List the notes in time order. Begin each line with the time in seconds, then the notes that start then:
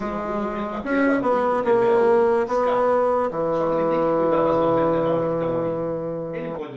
0.00 G#3
0.84 C#4
1.22 B3
1.64 A#3
2.47 B3
3.30 E3